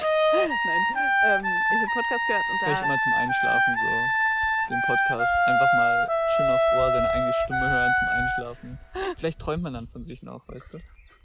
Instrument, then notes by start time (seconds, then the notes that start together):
clarinet
0.00 D#5
0.48 A#5
0.94 G5
1.42 A5
1.87 A#5
2.81 A5
3.27 G5
3.74 A5
4.69 G5
5.17 F5
6.07 E5
7.50 F#5